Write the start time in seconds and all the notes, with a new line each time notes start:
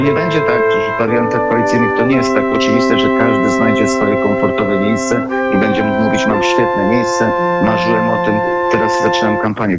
0.00 A3 E4 A4 C5
1.06 B3 D4 D5
1.59 G4
2.09 C4 E5
5.27 G4 C5 G5
5.78 E4
6.32 F4 A5
7.36 F3
8.45 F4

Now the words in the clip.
nie będzie tak, że w wariantach koalicyjnych to nie jest tak oczywiste, że każdy znajdzie swoje komfortowe miejsce i będzie mówić, mam świetne miejsce, marzyłem o tym, teraz zaczynam kampanię